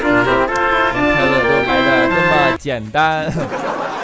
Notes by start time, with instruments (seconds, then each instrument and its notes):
0.00 bassoon D4, cello D4, trumpet F4, oboe A#4
0.25 cello C4, bassoon E4, trumpet G4
0.47 cello F4, bassoon F4, trumpet A4, oboe C5
0.70 bassoon E4
0.93 bassoon D4, trumpet D5, oboe A5
1.18 bassoon C4
1.42 bassoon A#3, oboe G5
1.65 bassoon C4, cello E4, trumpet C5
2.09 bassoon F3, cello F4, oboe A5
2.34 cello E4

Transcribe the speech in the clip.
就是连快乐都来的这么简单，